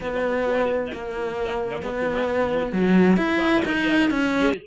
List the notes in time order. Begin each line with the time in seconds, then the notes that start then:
0.00 B3
0.92 A#3
1.82 B3
2.72 F#3
3.17 E4
3.65 D#4
4.10 C#4